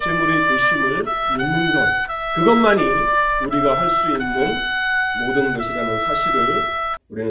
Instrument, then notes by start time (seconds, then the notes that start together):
oboe
0.00 D5
1.05 E5
1.38 F#5
2.08 E5
2.77 D5
3.49 E5
4.19 F#5
5.58 E5